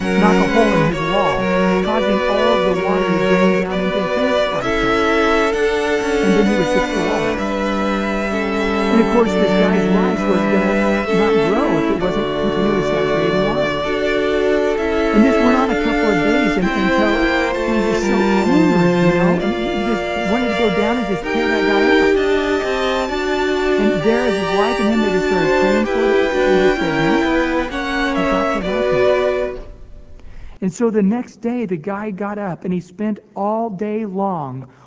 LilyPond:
<<
  \new Staff \with { instrumentName = "violin" } { \time 4/4 \tempo 4 = 65 fis''4 cis''4 d''4 cis''4 | d''4 e''4 fis''2 | e''2 d''8 e''4.~ | e''4 d''2. |
e''4 f''4 g''4 a''4~ | a''4 f''2 g''4 | a''2 ais''4 a''4 | g''2 fis''8 e''8 d''4 | }
  \new Staff \with { instrumentName = "violin" } { \time 4/4 ais'8 b'8 cis''8 ais'8 b'4 ais'4 | b'4 a'2 b'4~ | b'4 a'2 b'4 | a'8 e'8 fis'2 a'4~ |
a'2 c''4. ais'8 | c''4 d''2 ais'4 | dis''4 d''2~ d''8 c''8 | b'4 ais'8 b'8 cis''4 b'4 | }
  \new Staff \with { instrumentName = "viola" } { \time 4/4 cis'4 fis'2.~ | fis'4 e'4 d'2~ | d'4 cis'4 d'2 | cis'4 a2 fis'4 |
e'4 d'4 e'4 f'4~ | f'2 ais'4 g'4~ | g'4 fis'4 g'4 fis'4 | g'8 fis'8 e'4 cis'4 fis'4 | }
  \new Staff \with { instrumentName = "cello" } { \time 4/4 fis8 gis8 ais8 fis8 b4 fis4 | b4 cis'4 d'8 cis'8 b8 a8 | g2 fis4 g4 | a4 d2 d'4 |
cis'4 d'4 c'8 ais8 a8 g8 | f4 ais2 dis'4 | d'8 c'8 d'4 g'4 d'4 | e'8 d'8 cis'8 b8 ais4 b4 | }
>>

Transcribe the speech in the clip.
knock a hole in his wall, causing all of the water to drain down into his rice paddy. And then he would fix the wall back. And of course, this guy's rice was going to not grow if it wasn't continually saturated in water. And this went on a couple of days and, until he was just so angry, you know, and he, he just wanted to go down and just tear that guy up. And there, as his wife and him, they just started praying for it, and he said, No, you've got to love him. And so the next day, the guy got up and he spent all day long